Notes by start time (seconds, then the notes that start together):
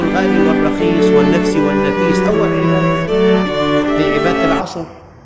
0.00 G3 B3 D4 G4
0.78 F#3 A3 A4
1.51 G3 B4
1.96 F#3
2.32 E3 E4 C#5
3.06 F#3 A3 A4 D5
3.44 D3 D4 F#4
3.85 A3 G4 E5
4.24 C#4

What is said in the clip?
الغالي والرخيص والنفس والنفيس. أول عبادة هي عبادة العصر.